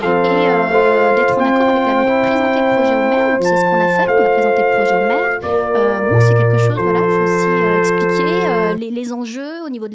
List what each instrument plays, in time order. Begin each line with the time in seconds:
0.00 tuba F3, trombone C4, horn A4, trumpet F5
0.70 tuba A3, trombone F4, horn C5
1.37 tuba C4, trumpet G5
2.05 trombone E4
3.38 tuba F3, trombone F4, trumpet A5
4.07 tuba A3, trumpet F5
5.42 tuba A#3, horn A#4, trumpet D5
6.10 tuba A#2
6.75 tuba F3, horn A4, trumpet C5